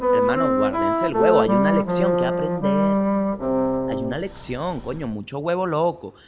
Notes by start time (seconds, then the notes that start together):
0.00 B3
0.33 C4
0.72 E4
1.12 A3
1.46 G3
1.85 F3
2.60 G3
3.39 C3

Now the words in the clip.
Hermano, guárdense el huevo. Hay una lección que aprender. Hay una lección, coño, mucho huevo loco.